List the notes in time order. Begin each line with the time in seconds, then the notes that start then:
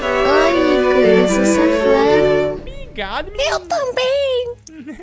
0.00 B3 G4 C#5 E5
0.24 A#3
0.51 B3 F#4 D5
0.77 B4
1.01 F#3 A4
1.28 G3 E4 B4
1.55 A3 C#5
1.78 F#4 A4
1.94 G4
2.05 D3 F#4 D5